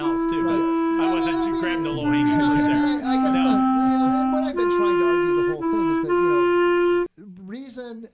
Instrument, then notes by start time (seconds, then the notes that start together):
clarinet
0.00 E4
1.99 D4
3.00 C4
4.53 F4
5.57 E4
6.06 F4